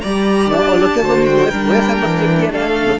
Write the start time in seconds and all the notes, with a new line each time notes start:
0.00 G3 D5 A#5
0.06 G4
0.50 D4 A5
0.99 D3 F#4 C5
1.25 G5
1.49 G3 D4 A#4
2.03 E3
2.49 A3 A4 F5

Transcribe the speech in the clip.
¿No? O lo que es lo mismo es, voy a hacer lo que yo quiera, no